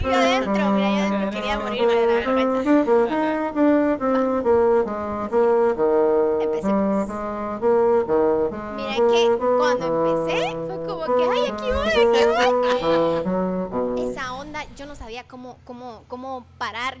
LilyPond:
\new Staff \with { instrumentName = "bassoon" } { \time 4/4 \tempo 4 = 136 c'4 g2 gis4 | ais4 c'4 d'8 ais8 dis'4 | d'4 c'4 ais4 gis4 | ais4 dis2 g4 |
gis4~ gis16 ais4 dis4 gis8.~ | gis16 ais4 b4 e4.~ e16~ | e4 b4 gis4 ais4 | b4 e4 fis4 b,4 | }